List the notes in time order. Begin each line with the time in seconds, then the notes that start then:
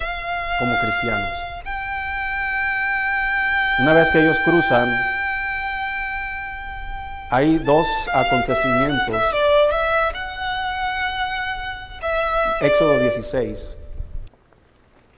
0.00 F5
1.65 G5
7.64 A5
8.06 F5
8.48 E5
8.88 F#5
9.12 E5
9.32 D5
9.71 E5
10.14 F#5
12.02 E5
12.61 D5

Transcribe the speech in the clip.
como cristianos. Una vez que ellos cruzan, hay dos acontecimientos. Éxodo 16.